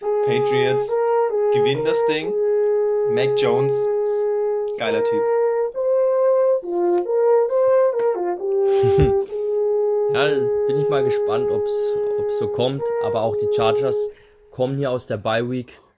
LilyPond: \new Staff \with { instrumentName = "horn" } { \time 4/4 \tempo 4 = 136 gis'2 ais'4 gis'4 | ais'4 gis'2.~ | gis'2. ais'4~ | ais'4 c''2 f'4 |
ais'4 c''4 ais'8 f'8 g'4~ | g'4 gis'2.~ | gis'1~ | gis'4 ais'4 gis'2 | }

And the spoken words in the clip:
Patriots gewinnen das Ding. Mac Jones, geiler Typ. Ja, bin ich mal gespannt, ob es so kommt. Aber auch die Chargers kommen hier aus der Bye Week,